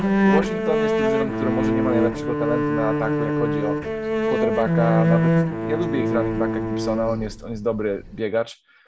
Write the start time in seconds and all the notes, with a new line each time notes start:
0.00 G3
0.43 A3
1.28 A2
2.13 D3
3.83 A3
4.66 E3
5.50 A2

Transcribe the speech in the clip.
Washington jest drużyną, która może nie ma najlepszego talentu na ataku, jak chodzi o quarterbacka, nawet ja lubię ich running backa Gibsona, on jest, on jest dobry biegacz